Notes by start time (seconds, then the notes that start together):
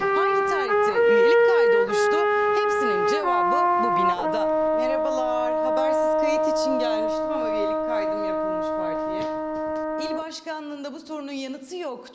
0.00 G4
0.68 G#4
0.94 A#4
1.87 G#4
3.23 F4
4.21 D#4